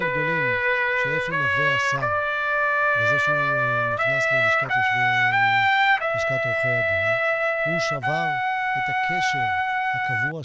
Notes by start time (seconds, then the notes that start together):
0.00 B4
1.31 C#5
2.01 D5
3.98 E5
4.68 F#5
5.32 G5
6.00 E5
8.02 F#5